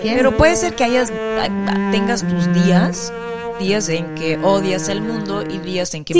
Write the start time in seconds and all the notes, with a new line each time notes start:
0.00 A3
0.73 A#3
1.08 A3
1.46 G3
2.20 F3
2.93 A#3
3.66 D#3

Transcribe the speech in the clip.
quien. Pero puede ser que hayas, tengas tus días, días en que odias el mundo y días en que Sí.